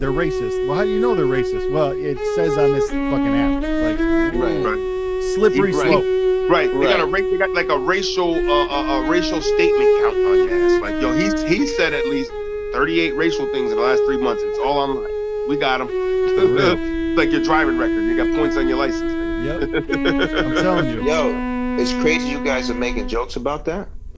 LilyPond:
\new Staff \with { instrumentName = "viola" } { \time 4/4 \tempo 4 = 83 fis'2. gis'4 | cis'4 dis'8 e'8 fis'2~ | fis'2.~ fis'8 f'8 | dis'4 gis'4 fis'8 f'8 dis'4 |
ais'4 gis'2.~ | gis'2 fis'4 e'4~ | e'2.~ e'8 cis'8 | dis'4 b2. | }